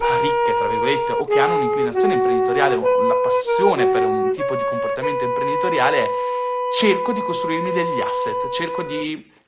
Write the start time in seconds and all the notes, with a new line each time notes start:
0.00 A#4
1.27 G#4
1.90 F#4
2.81 B4
3.44 A#4
3.73 F#4
4.36 C#5
5.01 B4